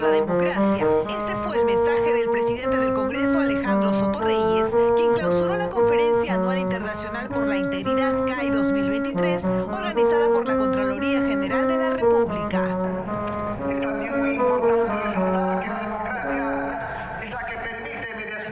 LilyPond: \new Staff \with { instrumentName = "bassoon" } { \time 4/4 \tempo 4 = 115 dis8 f8 g8 dis8 gis4 ais4~ | ais4 c'4 cis'4 g4 | a4 ais4 f4 ais4 | fis4 gis4 cis'4 c'4 |
cis'4. f8 fis8 gis8 ais4 | c'4 cis'4 c'4 ais8 gis8 | fis4 gis4 cis4 cis'8 b8 | ais8 gis8 fis4 gis4 cis4 | }